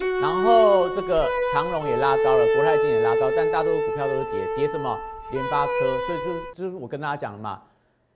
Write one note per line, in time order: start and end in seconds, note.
0.00 1.17 F#4
1.21 1.79 B4
1.79 5.35 A4
5.35 6.53 B4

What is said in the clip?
然后这个长荣也拉高了，国泰金也拉高，但大多数股票都是跌，跌什么？联发科，所以就就是我跟大家讲的嘛